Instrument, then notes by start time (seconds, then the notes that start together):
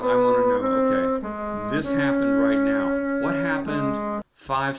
bassoon
0.00 B3
0.60 C4
1.21 G#3
1.82 C#4
3.65 G#3